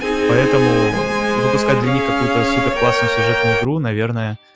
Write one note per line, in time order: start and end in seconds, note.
0.00 0.92 C4
0.00 0.92 D#4
0.00 0.92 G#4
0.00 1.82 G#5
0.92 1.83 G#3
0.92 2.74 G#4
0.92 1.83 C5
1.83 2.72 C#4
1.83 3.65 C#5
1.83 2.75 F5
2.72 3.63 A#3
2.72 3.65 A#4
2.72 3.65 G5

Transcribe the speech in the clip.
Поэтому выпускать для них какую-то супер классную сюжетную игру, наверное,